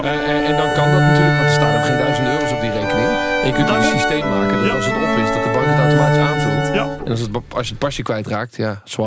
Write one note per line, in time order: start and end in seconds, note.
0.00 0.70 D4
0.00 4.89 D4
0.00 2.82 A4
0.00 2.80 F#5
0.74 2.11 D3
2.11 2.81 D4
2.80 3.52 B3
2.80 3.51 B4
2.80 3.50 G5
3.51 4.21 A3
3.51 4.21 F#4
3.51 4.20 F#5
4.20 4.89 G3
4.20 4.90 B4
4.20 5.59 E5
4.89 5.59 A3
4.89 5.59 C#4
4.89 6.99 A4
5.59 7.00 D3
5.59 6.29 D4
5.59 7.00 F#5
6.31 7.00 C#4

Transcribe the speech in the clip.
En, en, dan kan dat natuurlijk, want er staan ook geen duizend euro's op die rekening. En je kunt Daarom. een systeem maken dat ja. als het op is, dat de bank het automatisch aanvult. Ja. En als, het, als je het pasje kwijtraakt, ja, swap.